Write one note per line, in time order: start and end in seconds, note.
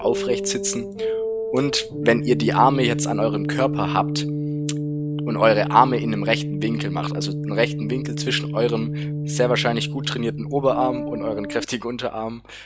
0.00 0.95 G3
0.95 1.90 A3
1.90 10.68 D3
10.68 11.63 D4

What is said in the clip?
aufrecht sitzen. Und wenn ihr die Arme jetzt an eurem Körper habt und eure Arme in einem rechten Winkel macht, also einen rechten Winkel zwischen eurem sehr wahrscheinlich gut trainierten Oberarm und euren kräftigen Unterarm,